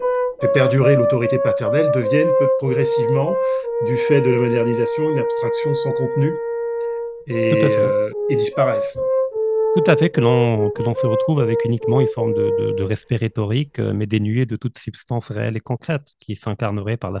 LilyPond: \new Staff \with { instrumentName = "horn" } { \time 4/4 \tempo 4 = 148 b'4 cis''4 d''4 cis''4 | d''4 c''4. ais'4. | c''4 ais'2.~ | ais'1~ |
ais'2 c''2 | gis'4 cis''4 c''4 a'4~ | a'4 ais'4 gis'8 ais'8 c''4 | ais'4 a'4 ais'2 | }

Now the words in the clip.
fait perdurer l'autorité paternelle, devienne progressivement, du fait de la modernisation, une abstraction sans contenu et, et disparaisse. Tout à fait, que l'on que l'on se retrouve avec uniquement une forme de, de, respect rhétorique, euh, mais dénué de toute substance réelle et concrète, qui s'incarnerait par la